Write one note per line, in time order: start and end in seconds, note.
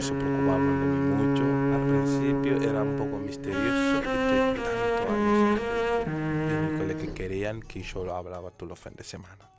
0.00 3.52 C#3
3.52 4.03 C#4
4.05 4.55 C4
4.57 5.07 A#3
5.07 5.57 G#3
5.57 6.06 A#3
6.06 7.07 D#3